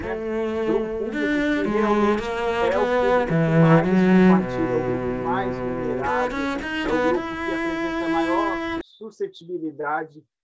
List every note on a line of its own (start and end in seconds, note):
0.02 1.12 A3
1.13 1.65 D4
1.65 2.18 G#3
2.18 2.72 A#3
2.72 3.27 B3
3.29 3.84 E3
3.84 4.39 F#3
4.39 6.04 B2
6.06 6.30 B3
6.30 6.58 C#4
6.62 6.89 D#4
6.89 7.15 B3
7.15 8.80 E4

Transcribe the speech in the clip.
né? Para um público que realmente é o público que mais compartilha, é o grupo mais vulnerável, é o grupo que apresenta maior suscetibilidade